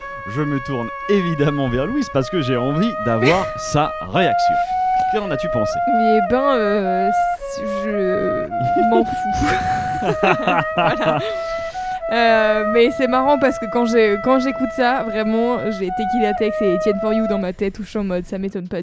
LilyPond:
\new Staff \with { instrumentName = "flute" } { \time 4/4 \tempo 4 = 110 cis''1 | dis''2.~ dis''8 f''8~ | f''8 fis''4 dis''4 f''4 dis''8~ | dis''8 f''4 cis''4 dis''4 f''8~ |
f''8 fis''2 dis''4.~ | dis''8 e''4 fis''8 e''8 dis''4 e''8~ | e''1~ | e''4 fis''4 dis''4 e''4 | }